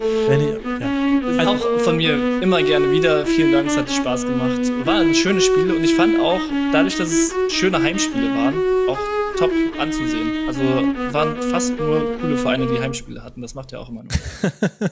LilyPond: \new Staff \with { instrumentName = "viola" } { \time 4/4 \tempo 4 = 148 a4. b8 cis'4 b4 | ais4 b4 fis'2 | e'4 d'8 cis'8 b2 | e'4 fis'4 e'4. dis'8 |
cis'4 dis'8 e'8 fis'8 dis'8 e'8 dis'8 | cis'4 fis'4 gis'4 fis'8 e'8 | dis'2 cis'4 b8 ais8 | b4 ais4 b4 ais4 | }